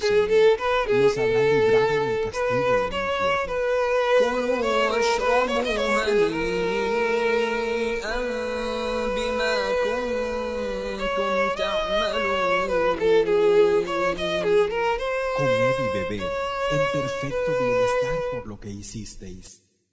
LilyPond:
\new Staff \with { instrumentName = "violin" } { \time 4/4 \tempo 4 = 104 gis'8 a'8 b'8 gis'8 a'2 | b'4 cis''4 b'2 | cis''8 ais'8 b'8 cis''16 dis''16 cis''8 gis'8 ais'4~ | ais'2 b'2~ |
b'2. cis''4 | dis''4 cis''4 b'8 a'8 gis'4 | cis''8 dis''8 gis'8 ais'8 c''2 | cis''2 b'2 | }